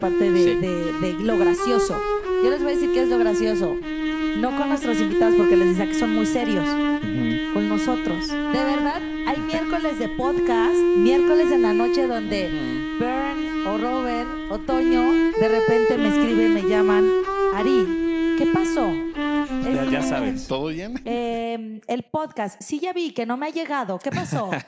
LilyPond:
\new Staff \with { instrumentName = "viola" } { \time 4/4 \tempo 4 = 94 f'4 dis'4 f'8 g'8 gis'8 fis'8 | f'2 dis'4 cis'8 dis'8 | f'4 dis'4 d'4 dis'4~ | dis'4 d'4 dis'2 |
f'2. dis'4~ | dis'2. e'4 | a'4 d'8 e'8 fis'4 g'8 fis'8 | e'2 d'8 c'4. | }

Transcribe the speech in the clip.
parte de, Sí. de- de lo gracioso. Yo les voy a decir qué es lo gracioso. No con nuestros invitados, porque les decía que son muy serios. Con nosotros. De verdad, hay miércoles de podcast, miércoles en la noche donde Ujú. Bern o Robert o Toño de repente me escriben, me llaman, Ari, ¿qué pasó? Es Ya, ya que, sabes. ¿Todo bien? eh, el podcast, sí ya vi que no me ha llegado, ¿qué pasó?